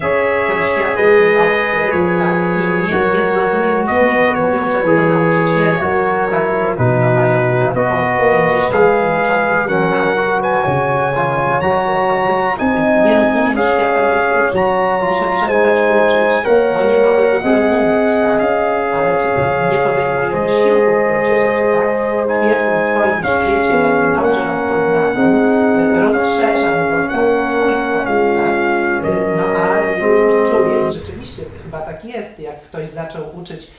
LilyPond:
<<
  \new Staff \with { instrumentName = "trumpet" } { \time 4/4 \tempo 4 = 62 e''4 dis''4 cis''2 | dis''8 cis''2~ cis''8 b'4 | dis''4 f''4 fis''8. gis''4~ gis''16 | ais''4 gis''4 f''4 ais''4 |
gis''4 fis''2 f''4~ | f''4 dis''2 gis''4 | f''4 fis''2 f''4 | fis''4 f''4 dis''2 | }
  \new Staff \with { instrumentName = "horn" } { \time 4/4 cis''4 b'2 ais'4 | b'2 ais'4 fis'4 | b'2 ais'8. b'16 cis''4~ | cis''4 dis''4 cis''2 |
c''4 cis''4 dis''4. cis''8~ | cis''4 c''2. | gis'4 ais'4 gis'2 | ais'4 f'4 ais'4 gis'8 fis'8 | }
  \new Staff \with { instrumentName = "trombone" } { \time 4/4 gis'2. fis'4~ | fis'4 gis'4 fis'8 e'8 dis'4 | fis'4 gis'4 cis'8 fis'4 f'8 | fis'4 dis'4 gis'4 fis'8 f'8 |
dis'4 ais'4 gis'2~ | gis'2. dis'4 | cis'2 dis'4 cis'4~ | cis'2. c'4 | }
  \new Staff \with { instrumentName = "tuba" } { \time 4/4 cis'4 gis4 f4 fis4 | b4 e4 fis4 b,4 | b8 ais8 gis4 fis4 cis4 | fis4 c'4 cis'4 fis4 |
gis4 ais4 c'4 cis'4 | cis4 gis2. | cis'8 b8 ais4 c'4 cis'4 | ais4 gis4 fis4 gis4 | }
>>